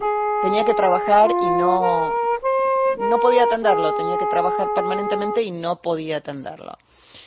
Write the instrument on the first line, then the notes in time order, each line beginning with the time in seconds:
saxophone
0.00 G#4
1.20 F4
1.79 A#4
2.42 C5
2.96 A#4
3.61 G#4